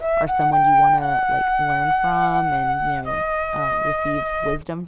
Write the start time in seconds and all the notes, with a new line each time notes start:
0.00 E5
0.26 F#5
0.51 G5
1.00 F#5
3.04 D#5